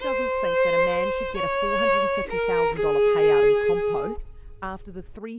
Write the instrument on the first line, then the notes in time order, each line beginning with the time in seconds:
violin
0.00 C5
1.34 C#5
2.29 A#4
2.76 G#4